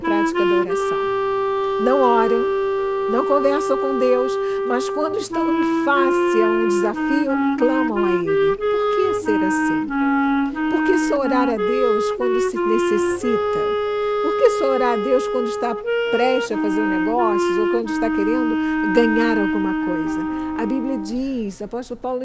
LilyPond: \new Staff \with { instrumentName = "clarinet" } { \time 4/4 \tempo 4 = 91 e'8 f'8 g'2.~ | g'1 | e'4 f'4. dis'8 cis'8 dis'8 | f'8 g'8 gis'4 dis'4 cis'4 |
dis'4 cis'8 gis'4 fis'8 f'4 | gis'1 | ais'4 dis'4 f'4 dis'4~ | dis'1 | }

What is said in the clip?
prática da oração. Não oram, não conversam com Deus, mas quando estão em face a um desafio, clamam a Ele. Por que ser assim? Por que só orar a Deus quando se necessita? Por que só orar a Deus quando está prestes a fazer um negócio ou quando está querendo ganhar alguma coisa. A Bíblia diz, o apóstolo Paulo